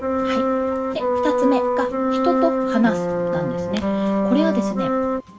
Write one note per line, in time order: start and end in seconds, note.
0.00 0.95 C4
0.98 1.90 B3
1.90 2.84 C4
2.84 3.79 F3
3.80 4.74 G3
4.74 5.20 C4